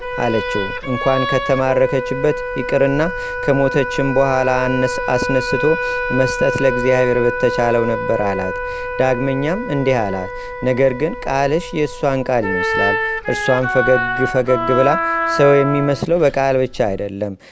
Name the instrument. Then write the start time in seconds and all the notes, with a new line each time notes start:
oboe
0.00 B4
0.82 C#5
1.65 B4
12.41 A4
13.24 G#4
13.61 F#4
14.46 E4